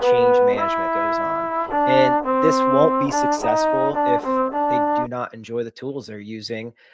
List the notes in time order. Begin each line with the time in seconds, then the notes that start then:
0.00 B3
0.56 E4
1.71 D4
2.23 C4
3.11 D4
3.43 D#4
3.94 D4
4.23 C4
4.51 D4